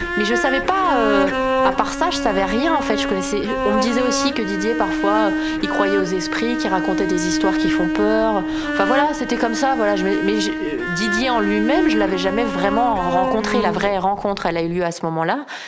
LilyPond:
\new Staff \with { instrumentName = "cello" } { \time 4/4 \tempo 4 = 139 f'4. dis'8 cis'4 c'4 | cis'1 | c'4 cis'4 dis'2~ | dis'4 d'4 dis'2~ |
dis'1 | d'4 dis'2.~ | dis'4 f'4 dis'2 | cis'2 c'4 gis4 | }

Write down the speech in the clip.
Mais je savais pas... à part ça, je savais rien en fait. Je connaissais. On me disait aussi que Didier parfois il croyait aux esprits, qu'il racontait des histoires qui font peur. Enfin voilà, c'était comme ça. Voilà. Je, mais euh, Didier en lui-même, je l'avais jamais vraiment rencontré. La vraie rencontre, elle a eu lieu à ce moment-là.